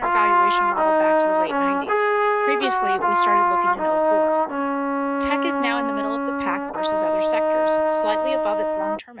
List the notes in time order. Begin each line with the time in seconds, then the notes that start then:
0.02 F4
0.76 D#4
1.49 C#4
1.88 G#4
2.61 F#4
3.01 F4
3.77 D#4
4.49 C#4
6.75 D#4